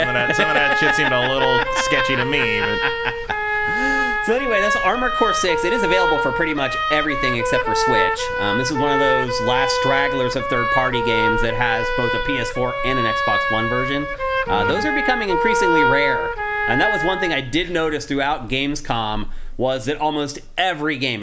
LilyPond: \new Staff \with { instrumentName = "oboe" } { \time 4/4 \tempo 4 = 110 gis'2~ gis'8 ais'8 c''4 | ais'2 gis'2 | cis''4 dis''4 ais'2 | dis''4 cis''8 b'8 a'4 b'4 |
a'4 b'2 cis''4 | ais'4 b'2 cis''4~ | cis''2 c''8 ais'8 gis'4 | ais'2 gis'2 | }